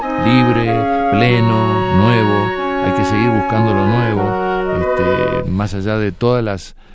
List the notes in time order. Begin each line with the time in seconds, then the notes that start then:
0.00 C4 D#4 D#5 G#5
0.63 C#4 G#4 C#5 F5
1.24 F#3 F#4 A#5
2.56 C#4 G#5
3.52 C#3 F4
3.84 B4
4.14 F#3 F#4 A#4 F#5
4.65 D#5
4.80 B3 B4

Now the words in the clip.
libre, pleno, nuevo, hay que seguir buscando lo nuevo, este, más allá de todas las